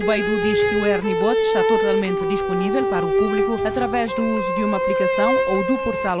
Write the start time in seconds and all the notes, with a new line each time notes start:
0.00 G#4
1.02 A4
2.05 G4
4.06 C5